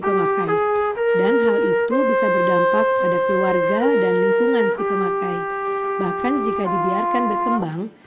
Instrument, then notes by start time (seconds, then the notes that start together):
trombone
0.02 G4
0.47 G#4
0.95 A#4
1.90 C5
3.81 A#4
4.77 G4
6.65 F4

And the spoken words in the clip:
pemakai dan hal itu bisa berdampak pada keluarga dan lingkungan si pemakai. Bahkan jika dibiarkan berkembang,